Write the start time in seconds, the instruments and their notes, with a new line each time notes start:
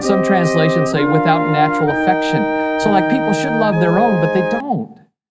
0.00 tuba C4, trombone G4, horn C5, trumpet D#5
0.92 tuba D4, trombone F4, horn A#4, trumpet F5
1.85 trombone D#4, tuba D#4, trumpet G5
2.82 tuba D#3
3.70 tuba G#3, horn C5, trumpet G#5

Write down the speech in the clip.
Some translations say without natural affection. So, like, people should love their own, but they don't.